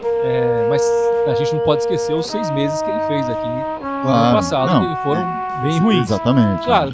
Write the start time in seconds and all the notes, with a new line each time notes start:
0.00 A#3
2.28 D#4
3.80 C#4
4.56 F#4
6.08 E4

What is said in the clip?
É, mas a gente não pode esquecer os seis meses que ele fez aqui no Claro. ano passado, Não, que foram bem ex- ruins. Exatamente. Claro, É.